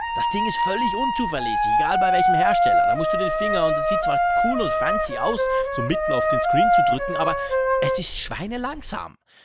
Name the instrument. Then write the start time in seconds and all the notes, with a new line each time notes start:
flute
0.00 A#5
1.37 G#5
1.90 F#5
2.44 F5
2.95 D#5
4.02 F5
4.53 D#5
5.08 C#5
5.36 C5
5.63 C#5
5.90 D#5
6.43 F5
6.97 C#5
7.49 C5